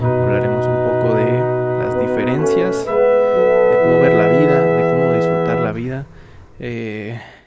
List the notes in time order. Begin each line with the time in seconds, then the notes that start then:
0.00 B2 D#4 F#4 B4
1.93 B3
2.39 A3 C#4
2.84 G#3 B3 B4 E5
3.33 F#3 A4
3.80 E3 G#4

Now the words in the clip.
hablaremos un poco de las diferencias, de cómo ver la vida, de cómo disfrutar la vida eh,